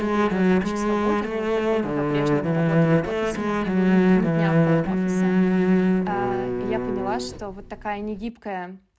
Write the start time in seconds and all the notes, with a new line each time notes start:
0.00 G#3
0.30 F#3
0.63 G#3
1.24 A3
1.83 D3
2.44 E3
3.04 A3
3.36 G#3
3.66 F#3
4.23 E3
4.86 F#3
6.08 B2